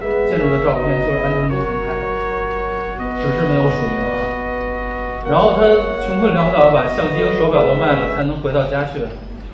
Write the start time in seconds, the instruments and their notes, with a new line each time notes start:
0.00 tuba G#3, trombone B3, horn G#4, trumpet E5
0.38 tuba A#3, trombone C#4
0.72 tuba B3, trombone D#4, horn F#4, trumpet D#5
1.12 trombone E4, horn G#4
1.48 tuba F#3, trombone F#4, horn A#4, trumpet C#5
2.98 tuba B3, horn B4, trumpet D#5
5.23 tuba A#3, horn C#5, trumpet F#5
6.37 trumpet E5
6.75 tuba B3, horn B4, trumpet D#5
7.15 tuba A3
7.49 tuba G#3, trombone B3, trumpet E5
7.86 trombone C#4